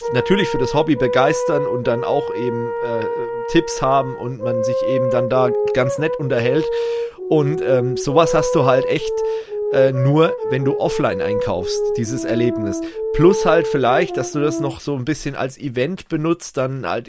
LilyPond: \new Staff \with { instrumentName = "horn" } { \time 4/4 \tempo 4 = 130 ais'2 b'2 | ais'1~ | ais'4. c''2 gis'8~ | gis'8 cis''8 b'8 ais'2 fis'8~ |
fis'4. b'2 a'8~ | a'8 gis'4 cis''8 b'8 a'8 gis'8 a'8 | b'4 gis'4 e'2 | a'2 g'8 f'8 e'4 | }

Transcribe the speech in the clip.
natürlich für das Hobby begeistern und dann auch eben äh, Tipps haben und man sich eben dann da ganz nett unterhält. Und ähm, sowas hast du halt echt äh, nur, wenn du offline einkaufst, dieses Erlebnis. Plus halt vielleicht, dass du das noch so ein bisschen als Event benutzt, dann halt